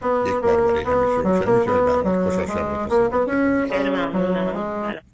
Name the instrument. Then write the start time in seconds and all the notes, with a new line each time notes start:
bassoon
0.01 B3
0.41 A#3
0.84 B3
1.23 F#3
1.45 A#3
1.65 B3
2.03 F#3
2.47 G#3
2.89 A#3
3.10 B3
3.26 C#4
3.68 C#3
4.13 F#3
4.53 G#3